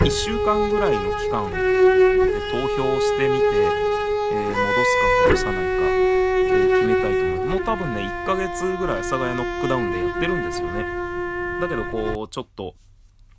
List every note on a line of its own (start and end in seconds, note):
0.01 1.52 G#4
1.52 2.28 F#4
2.28 4.54 G#4
4.54 5.30 B4
5.32 7.58 F#4
7.58 12.13 F4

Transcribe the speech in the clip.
1週間ぐらいの期間 で投票してみて、えー、戻すか戻さないか、えー、決めたいと思います。もう多分ね、1ヶ月ぐらい阿佐ヶ谷ノックダウンでやってるんですよね。だけどこう、ちょっと、